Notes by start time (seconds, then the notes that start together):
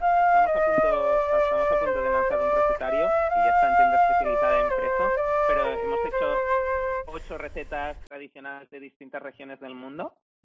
0.00 F5
0.46 D#5
0.91 D5
1.85 C5
2.30 D5
2.82 E5
3.29 F5
4.24 D5
4.69 C5
5.16 D5
5.63 A#4
6.11 C5